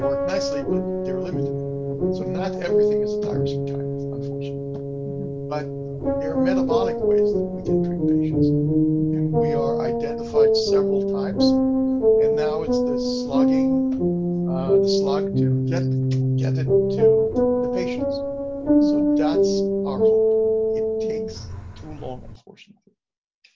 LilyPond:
\new Staff \with { instrumentName = "tuba" } { \time 4/4 \tempo 4 = 90 cis'4 fis4 cis4 fis4 | gis4 cis2.~ | cis4 cis'8 c'8 ais8 gis8 fis8 f8 | dis8 d8 dis4 ais4. a8 |
g4 c'4 a4 b4 | c'4 f4 g4 c4~ | c4 g8 a8 b4 cis'4 | d'4 g4 a2 | }